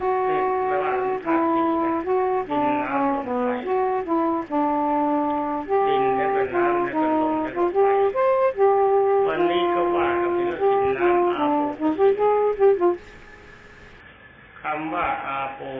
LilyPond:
\new Staff \with { instrumentName = "saxophone" } { \time 4/4 \tempo 4 = 148 fis'2. e'4~ | e'4 fis'4 d'4 cis'4 | b4 fis'4 e'4 d'4~ | d'2 g'2 |
f'4 dis'4. f'8 g'4 | c''4 g'2 f'4~ | f'2 g'4 f'4 | d'4 dis'8 g'8 gis'4 g'8 f'8 | }